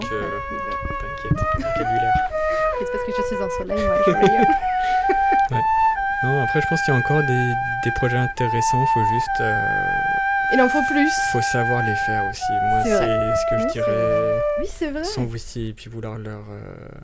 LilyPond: \new Staff \with { instrumentName = "flute" } { \time 4/4 \tempo 4 = 131 cis''2. dis''8 e''8 | fis''4 dis''4 b'2 | d''4 g''4 fis''4 g''4 | a''4 g''2.~ |
g''2~ g''16 a''4.~ a''16~ | a''16 g''2.~ g''8.~ | g''2. fis''4 | e''2 d''2 | }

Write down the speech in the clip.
Donc, euh, ouais. T'inquiète, vocabulaire. C'est parce que je suis en soleil, moi, je rayonne. Non, après, je pense qu'il y a encore des, des projets intéressants, faut juste. euh, Il en faut plus. faut savoir les faire aussi. Moi, C'est ce que je Oui, dirais. Oui, c'est vrai. sans vous et puis vouloir leur euh,